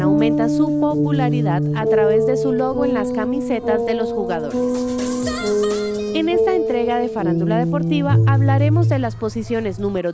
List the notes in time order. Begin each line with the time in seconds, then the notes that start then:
0.00 D4
0.90 D3
1.82 A3
2.72 B3
3.62 A#3
4.51 B3
5.40 G#3
6.29 A3
7.18 E3
8.08 A2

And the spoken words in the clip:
aumenta su popularidad a través de su logo en las camisetas de los jugadores. En esta entrega de Farándula Deportiva hablaremos de las posiciones número